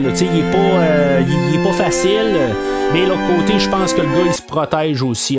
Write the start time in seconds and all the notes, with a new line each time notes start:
0.00 F3 C4 A4 F5
1.25 F4 C5 A5
1.86 C4 G5
2.20 E4
2.48 B3 D4 G4
3.13 G3 B4
3.76 C4 E4 C5
4.07 A5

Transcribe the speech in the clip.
il, est pas, euh, il, est pas facile, mais l'autre côté, je pense que le gars, il se protège aussi.